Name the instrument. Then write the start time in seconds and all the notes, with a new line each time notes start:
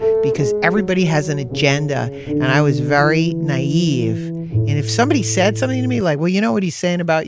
tuba
0.00 A3
0.38 G#3
0.74 F#3
1.50 C#3
2.27 D3
2.97 E3
4.52 A2